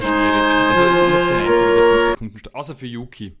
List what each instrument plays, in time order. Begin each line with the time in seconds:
0.00 bassoon G#3, clarinet D#4, oboe C5, flute G#5
0.73 bassoon F3, clarinet F4
1.43 bassoon A#3, oboe A#4, flute C#5